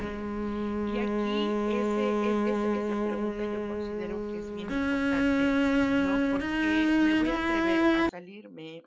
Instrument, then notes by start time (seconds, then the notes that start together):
cello
0.00 G#3
4.69 C#4
6.40 D#4
7.25 E4